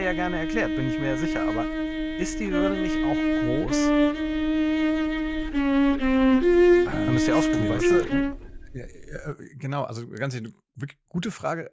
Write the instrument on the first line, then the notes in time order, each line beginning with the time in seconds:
viola
0.00 D#4
2.51 D4
2.73 D#4
3.69 D4
4.14 D#4
5.52 C#4
5.99 C4
6.41 F4
6.92 D#4
7.80 F4
8.09 C#4